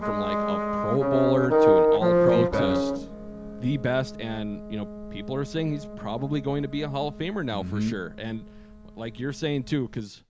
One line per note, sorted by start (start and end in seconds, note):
0.00 0.98 G#3
0.98 1.48 C#3
1.49 1.99 D#3
2.00 2.50 F3
2.50 2.95 C#3
2.95 9.95 G#3